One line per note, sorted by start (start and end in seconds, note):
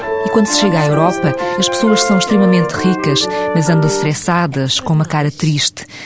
0.00 0.46 A3
0.00 0.46 E4
0.00 0.45 C#5
0.00 0.92 A5
0.46 0.92 D4
0.46 0.90 F4
0.46 1.15 D5
0.90 1.37 E4
0.90 1.35 G4
0.90 1.37 G5
1.15 2.28 C5
1.37 2.74 F4
1.37 1.82 F4
1.37 1.60 A5
1.65 1.86 G5
1.82 2.28 A3
1.82 2.28 F5
2.28 2.74 A#3
2.28 2.73 A#4
2.28 2.73 D5
2.73 3.19 D#4
2.73 2.98 F#4
2.73 2.96 A4
2.73 3.19 C5
2.97 3.19 G4
2.97 3.20 G4
3.19 3.66 F#3
3.19 4.12 D4
3.19 3.64 A4
3.19 3.65 D5
3.65 4.12 G3
3.65 4.10 G4
3.65 4.11 A#4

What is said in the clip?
E quando se chega à Europa, as pessoas são extremamente ricas, mas andam estressadas, com uma cara triste.